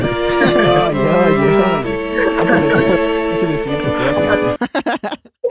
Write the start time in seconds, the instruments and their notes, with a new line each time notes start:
0.00 cello A#3, viola F4, violin A#4 D5
0.48 cello A3, violin D5
0.91 cello G3, viola G4, violin C5 E5
1.40 violin A#4
1.83 cello A3, viola E4, violin A4 C#5
3.65 cello B3, viola D4, violin D5
4.13 violin G#4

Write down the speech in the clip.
Oye, oye, oye. Ese es el, si- ese es el siguiente podcast, ¿no?